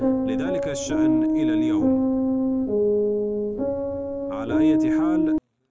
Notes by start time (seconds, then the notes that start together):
0.00 C4
0.44 C#4
0.90 D#4
1.80 C4
2.67 G#3
3.58 C#4
4.50 D#4